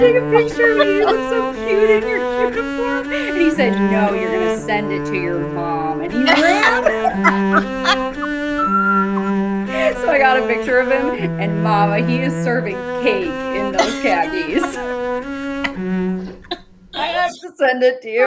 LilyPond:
\new Staff \with { instrumentName = "cello" } { \time 4/4 \tempo 4 = 118 d4 d'4 c'4 a4 | b4 cis'4 d'4 g4 | a4 d2. | d'4 b8 a8 g4 c'4 |
d'4 g2 c'8 b8 | a4 b4 e2~ | e4 b4 c'4 cis'4 | dis'8 cis'8 b4 cis'4 fis4 | }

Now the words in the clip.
take a picture of you. You look so cute in your uniform." And he said, "No, you're gonna send it to your mom." And he ran. so I got a picture of him, and Mama, he is serving cake in those khakis. I have to send it to you.